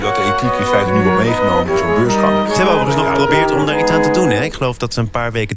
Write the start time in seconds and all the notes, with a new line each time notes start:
0.00 A#3 F#4 C#5 F#5
0.41 B3 D#5
0.63 B4
0.84 F#3 C#5
1.03 A#4
1.25 B3 D#4 B4 D#5
1.63 A#3 E4 G4 C#5
1.82 G#3 G#4
2.04 G3 D#4 A#4 D#5
2.45 G#3 G#4 C#5
2.65 B4
2.86 C#3 E4 A#4
3.28 D#3 D#4 G4
3.51 C#4
3.65 G#3 B3 D#4 G#4